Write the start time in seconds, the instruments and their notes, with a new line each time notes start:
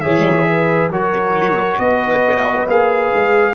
0.00 tuba E3, trombone G#4, horn C#5, trumpet E5
0.47 horn B4
0.89 tuba F#3, trombone F#4, horn A#4, trumpet C#5
1.78 tuba B3, horn B4, trumpet D#5
2.67 tuba A#3, trombone G#4, trumpet F5
3.14 tuba G#3